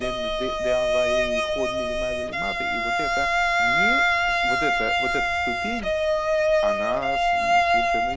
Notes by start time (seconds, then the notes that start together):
0.00 D#5
2.31 F5
5.83 D#5
7.02 F5